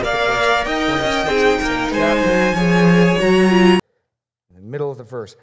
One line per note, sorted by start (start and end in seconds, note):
0.00 0.65 A#3
0.00 1.26 A#4
0.00 0.66 D5
0.00 0.64 F5
0.64 0.97 D#4
0.64 1.28 D#5
0.64 1.90 G5
1.01 1.26 C#4
1.26 1.58 C4
1.26 2.56 D#4
1.26 1.59 G#4
1.61 1.91 A#3
1.61 1.92 A#4
1.91 2.22 G#3
1.91 2.54 C5
1.91 3.19 G#5
2.24 2.52 F#3
2.52 3.15 F3
2.52 3.19 G#4
2.52 3.80 C#5
3.19 3.80 F#3
3.19 3.49 F#4
3.19 3.80 A#5
3.49 3.80 F4